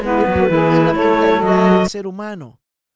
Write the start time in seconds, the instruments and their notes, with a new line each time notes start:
0.00 cello G#3, clarinet B3 B4, saxophone E4
0.26 cello F#3, saxophone F#4
0.48 cello E3, clarinet E4, saxophone G#4
0.94 cello A3, saxophone A4, clarinet C#5
1.41 cello F#3, clarinet F#4 D#5